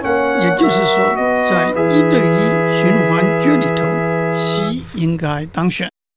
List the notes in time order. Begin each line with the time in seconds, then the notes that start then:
0.00 A#3 C#4 C#5 F#5
0.57 F#3 F#4 A#4 E5
1.16 B3 B4 D#5
1.74 E3 G#4 E5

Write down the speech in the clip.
也就是说，在一对一循环决里头，C 应该当选。